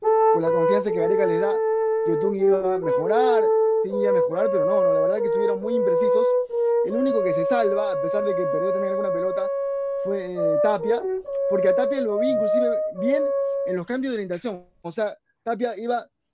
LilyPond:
\new Staff \with { instrumentName = "horn" } { \time 4/4 \tempo 4 = 139 a'4 b'4 a'2~ | a'4. g'8 fis'8 b'8 a'4~ | a'4 b'4 cis''2 | ais'4 b'2 ais'4 |
cis''1~ | cis''1 | d''4 ais'8 fis'8 cis''2 | dis''2 cis''2 | }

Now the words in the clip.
con la confianza que Gareca les da, Yotun iba a mejorar, Pin iba a mejorar, pero no, no, la verdad que estuvieron muy imprecisos. El único que se salva, a pesar de que perdió también alguna pelota, fue eh, Tapia, porque a Tapia lo vi inclusive bien en los cambios de orientación. O sea, Tapia iba